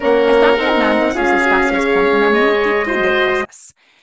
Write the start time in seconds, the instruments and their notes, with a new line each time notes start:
0.00 bassoon A#3, horn C#4, oboe A#4, trumpet F#5
0.57 bassoon C4, horn D#4
1.13 bassoon C#4, horn F4, oboe G#4, trumpet F5
1.41 horn F#4
1.73 horn G#4, oboe C#5
2.31 bassoon G#3, trumpet D#5
2.86 horn F#4, oboe C5